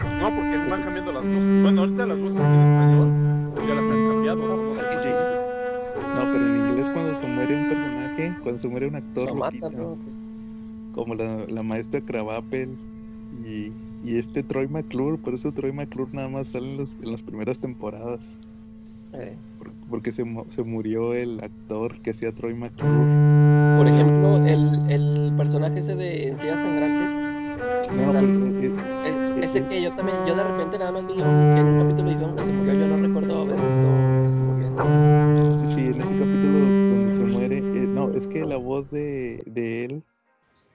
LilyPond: \new Staff \with { instrumentName = "double bass" } { \time 4/4 \tempo 4 = 50 d'4 g4 d4 a4 | b4 cis'4 d'4 a4~ | a1~ | a1~ |
a2. d4~ | d2 d'4 b16 g8. | c'4 fis4 d4 g4 | c4 d4 g2 | }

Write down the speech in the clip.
No, porque van Este- cambiando las voces. Bueno, ahorita las voces aquí en español, pues ya las han cambiado, ¿no? No pues sé sí. No, pero en inglés cuando se muere un personaje, cuando se muere un actor, Lo lo, matan, quitan. ¿no? Como la, la maestra Krabappel y, y este Troy McClure. Por eso Troy McClure nada más sale en, los- en las primeras temporadas. Eh, por- Porque se, se murió el actor que hacía Troy McClure. Por ejemplo, el, el personaje ese de Encías Sangrantes, No, Claro. pero eh, eh, es, ese eh. que yo también, yo de repente nada más vi un, que en un capítulo dijeron que se murió, yo no recuerdo haber visto que se muriera. sí, en ese capítulo donde se muere. eh, no, es que la voz de, de él